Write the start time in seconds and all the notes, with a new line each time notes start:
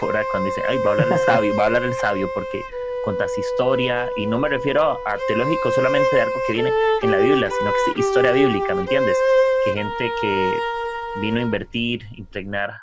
0.00 C5
2.71 B4
5.18 C5
6.57 A4
7.01 G4
7.49 B4
7.95 G4
8.86 C5
9.75 A#4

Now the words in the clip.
ahora cuando dice, ay, va a hablar el sabio, va a hablar el sabio, porque contas historia, y no me refiero a teológico solamente de algo que viene en la Biblia, sino que es historia bíblica, ¿me entiendes? Que gente que vino a invertir, impregnar